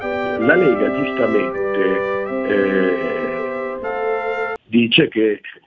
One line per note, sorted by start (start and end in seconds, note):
0.00 0.77 B3
0.00 3.80 G4
0.00 1.15 D5
0.00 0.38 G5
0.41 0.75 F5
0.75 1.53 C4
0.75 1.51 E5
1.16 1.54 C5
1.53 2.29 G3
1.53 2.28 B4
1.53 2.25 D5
2.25 3.03 C4
2.25 4.56 C5
2.25 3.77 E5
3.03 3.79 B3
3.81 4.56 A3
3.81 4.56 A4
3.81 4.56 F5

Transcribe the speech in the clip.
La Lega giustamente eh, dice che